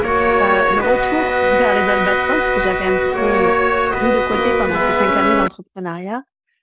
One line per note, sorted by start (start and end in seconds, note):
0.00 0.78 A#3
0.00 4.69 F#4
0.00 0.81 C#5
0.00 0.80 C#5
0.80 3.14 B3
0.80 3.14 B4
0.80 3.16 D#5
3.15 3.93 A#3
3.15 3.93 C#5
3.15 3.90 C#5
3.90 4.33 B3
3.90 5.48 B4
3.90 4.68 D#5
4.34 4.69 A#3
4.69 5.47 G#3
4.69 5.06 B3
4.69 5.48 E5
5.06 5.45 C#4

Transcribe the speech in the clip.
le retour vers les albatros que j'avais un petit peu mis de côté pendant ces cinq années d'entrepreneuriat.